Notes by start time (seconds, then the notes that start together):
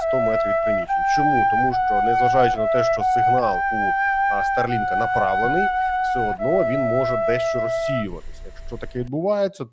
0.00 E5
0.87 G5
1.70 F#5
2.55 E5
2.98 F#5
3.40 G5
4.67 F#5
6.38 E5